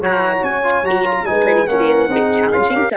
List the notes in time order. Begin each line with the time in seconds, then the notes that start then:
0.00 F#3 F#4 C#5 A#5
0.43 C#4 G#5
0.63 F4
0.82 F#3 F#4 A#5
1.05 F4
1.25 G#3 D#4 B4 G#5
1.67 A#3 C#4 A#4 F#5
2.07 C4 D#4 G#4
2.51 C#4 F4 F5
2.72 G4 A#4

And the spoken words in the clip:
um, it was proving to be a little bit challenging. So